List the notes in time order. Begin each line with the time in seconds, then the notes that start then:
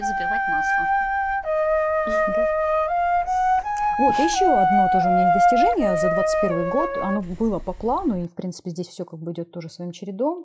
0.00 G5
1.43 D#5
2.88 F5
3.24 F#5
3.63 G#5
4.34 F#5
5.03 F5
5.78 D#5
6.49 C#5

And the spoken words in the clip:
и забивать масло. Да. Вот, еще одно тоже у меня есть достижение за 21 год. Оно было по плану, и, в принципе, здесь все как бы идет тоже своим чередом.